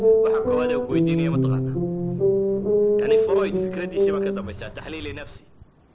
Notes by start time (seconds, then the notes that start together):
0.00 A3
0.44 B3
0.91 E3
1.32 C3
1.75 F3
2.19 G3
2.64 G#3
3.06 A3
3.27 G3
3.52 F#3
3.94 G3